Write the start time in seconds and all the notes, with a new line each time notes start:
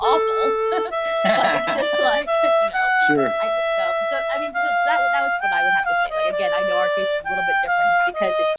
0.01 A4
0.90 E5
1.79 D5
2.26 E5
2.72 F#5
3.16 E5
4.53 F5
5.40 G5
5.85 F5
6.09 D#5
6.31 D5
7.23 G5
7.66 F5
8.13 D#5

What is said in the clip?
awful. but it's just like, you know, sure I so so I mean so that that was what I would have to say. Like again, I know our case is a little bit different just because it's